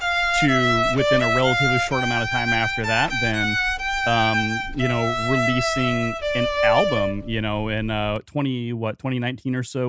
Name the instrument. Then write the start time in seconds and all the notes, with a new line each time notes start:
violin
0.00 F5
0.48 E5
0.97 D5
1.20 E5
1.42 F5
1.91 G5
2.83 A5
3.10 G5
3.33 F#5
3.78 G5
4.79 E5
6.21 D5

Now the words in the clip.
to within a relatively short amount of time after that, then um you know releasing an album you know in uh 20 what 2019 or so